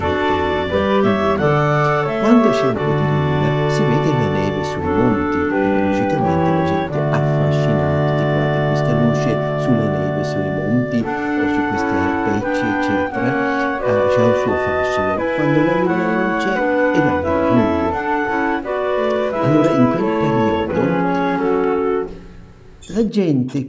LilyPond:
<<
  \new Staff \with { instrumentName = "clarinet" } { \time 4/4 \tempo 4 = 87 d''4. e''8 fis''4 e''4 | d''2. a'4 | b'4 cis''4 d''2~ | d''1 |
fis''2 g''4 fis''4 | d''4 a''4 gis''4 fis''4~ | fis''4 e''4 fis''4 d''4 | e''4 cis''4 b'8 cis''8 a'4 | }
  \new Staff \with { instrumentName = "flute" } { \time 4/4 a'4 b'8 cis''8 d''4 cis''4 | a'1 | g'2 fis'2~ | fis'1 |
a'2 b'4 cis''4 | b'4 dis''4 b'4 cis''4 | b'4. a'4. b'4~ | b'4 a'4 gis'4 fis'4 | }
  \new Staff \with { instrumentName = "clarinet" } { \time 4/4 fis'4 g'4 a'4. g'8 | fis'2. d'4~ | d'4 e'4 a2~ | a1 |
d'4 e'4 d'4 cis'4 | fis'2 e'2 | d'4 e'4 d'8 e'8 fis'4 | e'2 cis'2 | }
  \new Staff \with { instrumentName = "double bass" } { \time 4/4 d'4 g4 d4 a4 | d2. fis4 | g4 e4 d2~ | d1 |
d'4 cis'4 b4 ais4 | b2 e'4 a4 | b4 cis'4 d'8 cis'8 b8 a8 | gis4 a4 f4 fis4 | }
>>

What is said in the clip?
notte è lunga e il buio. Quando c'è un po' di luna si vede la neve sui monti e logicamente la gente affascinata ti guardi questa luce sulla neve sui monti o su questi alpecci eccetera, uh, c'è il suo fascino. Quando la luna non c'è è davvero buio. Allora in quel periodo la gente